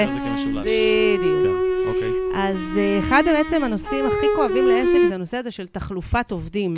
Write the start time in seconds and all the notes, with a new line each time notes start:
0.02 C#4
0.63 F#4
2.53 D#4
3.85 G#4
4.48 F#4
4.82 F4